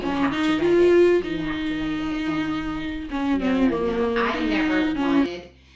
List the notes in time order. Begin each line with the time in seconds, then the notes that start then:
0.02 C#4
0.31 D#4
0.60 F4
1.23 D#4
3.10 C#4
3.40 C4
3.70 A#3
4.34 D#4
4.95 C#4